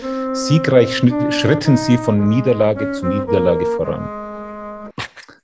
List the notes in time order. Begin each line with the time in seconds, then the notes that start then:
0.00 C4
1.08 D4
1.63 D#4
2.16 G#3
2.74 C#4
3.01 C4
3.26 A#3
3.83 G#3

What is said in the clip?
siegreich schritten sie von Niederlage zu Niederlage voran.